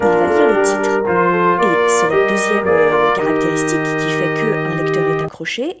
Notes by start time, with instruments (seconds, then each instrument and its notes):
0.00 tuba A#3, trombone D4, horn F4, trumpet A#4
0.27 tuba A3
0.52 tuba G3, horn G4
0.80 horn A#4
1.06 tuba F3, trombone F4, trumpet C5
1.31 horn A4
1.57 tuba A#3, horn A#4, trumpet D5
2.09 tuba G3, trombone G4, trumpet D#5
2.65 tuba A#3, trombone G#4, trumpet D5
2.91 trombone F4
3.18 tuba D#3, trombone G4, trumpet D#5
4.78 horn G4